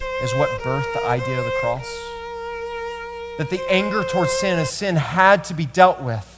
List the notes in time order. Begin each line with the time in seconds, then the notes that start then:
0.00 C5
0.58 A#4
1.16 C5
1.79 A#4
3.55 C5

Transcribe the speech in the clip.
is what birthed the idea of the cross? That the anger towards sin as sin had to be dealt with.